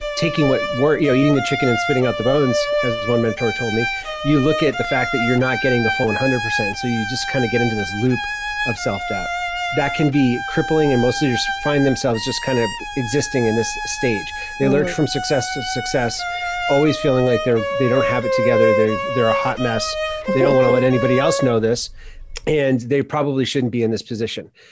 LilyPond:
\new Staff \with { instrumentName = "violin" } { \time 4/4 \tempo 4 = 89 d''4. dis''8 f''4 d''4~ | d''4 g''4 dis''4 f''4 | g''4 gis''4 g''2 | gis''4 f''2 g''4~ |
g''2 ais''4 gis''4~ | gis''2 fis''2 | f''4 dis''4 cis''4 c''4 | cis''4 dis''4 c''4 cis''4 | }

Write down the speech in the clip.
taking what we're, you know, eating the chicken and spitting out the bones, as one mentor told me, you look at the fact that you're not getting the full 100%. So you just kind of get into this loop of self doubt that can be crippling and most leaders find themselves just kind of existing in this stage. They lurch mm-hmm. from success to success always feeling like they're they don't have it together. They're they're a hot mess. They don't want to let anybody else know this and they probably shouldn't be in this position